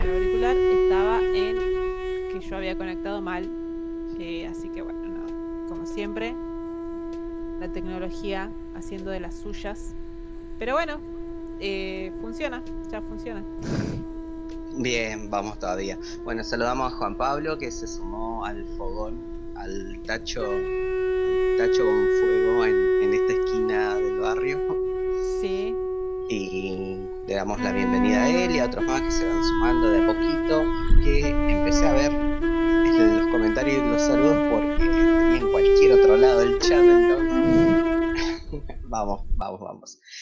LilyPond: \new Staff \with { instrumentName = "viola" } { \time 4/4 \tempo 4 = 50 fis'2 e'2~ | e'1~ | e'1~ | e'1~ |
e'4 fis'2.~ | fis'2. b4 | e'2 d'4 e'4 | d'4 e'8 g'4 f'8 e'4 | }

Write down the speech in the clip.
en el auricular, estaba en que yo había conectado mal. Eh, así que bueno, como siempre, la tecnología haciendo de las suyas. Pero bueno, eh, funciona, ya funciona. Bien, vamos todavía. Bueno, saludamos a Juan Pablo que se sumó al fogón, al tacho, al tacho con fuego en, en esta esquina del barrio. Sí. Y le damos la bienvenida a él y a otros más que se van sumando de a poquito, que empecé a ver los comentarios y los saludos porque tenía en cualquier otro lado el chat entonces. vamos, vamos, vamos.